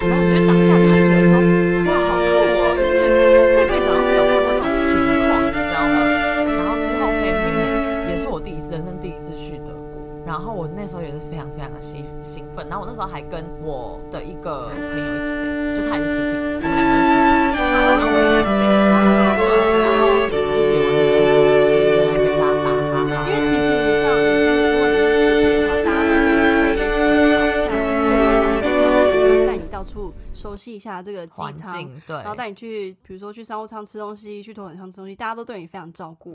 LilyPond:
<<
  \new Staff \with { instrumentName = "violin" } { \time 4/4 \tempo 4 = 65 c''2 d''4 c''4 | d''4 e''4 f''4 e''4~ | e''4 fis''2.~ | fis''1~ |
fis''2 a''4 g''8 fis''8 | e''2 d''2~ | d''4 fis''2. | g''4 fis''4 e''4 d''4 | }
  \new Staff \with { instrumentName = "violin" } { \time 4/4 a'2 ais'4 c''4 | g'4. a'2~ a'8~ | a'1~ | a'1~ |
a'2. d''4~ | d''4 cis''4 a'2 | fis'4 a'2.~ | a'2~ a'8 g'8 fis'4 | }
  \new Staff \with { instrumentName = "viola" } { \time 4/4 f'1~ | f'4 e'4 d'2 | cis'4 d'2.~ | d'1~ |
d'2 e'4 d'4 | b'4 a'8 g'8 fis'2~ | fis'4 d'2. | e'4 d'4 cis'4 d'8 fis'8 | }
  \new Staff \with { instrumentName = "cello" } { \time 4/4 f2 ais4 a4 | b4 cis'4 d'4 a4~ | a4 d2.~ | d1 |
d'2 cis'4 b8 a8 | g4 a4 d2~ | d2. d'4 | cis'4 d'4 a4 b8 a8 | }
>>